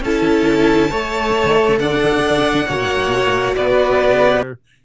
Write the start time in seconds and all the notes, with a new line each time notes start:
0.00 C#4 E4 A4 A5
0.90 A3 A4 C#5
1.78 D4 D5 F#5
2.67 A#3 F#4 C#5
3.55 B3 B4 D5